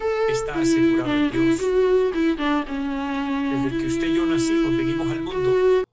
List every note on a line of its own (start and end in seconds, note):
0.00 0.53 A4
0.54 1.05 E4
1.05 1.31 D4
1.33 1.58 E4
1.58 2.11 F#4
2.14 2.37 E4
2.37 2.64 D4
2.67 3.70 C#4
3.70 5.30 E4
5.31 5.84 F#4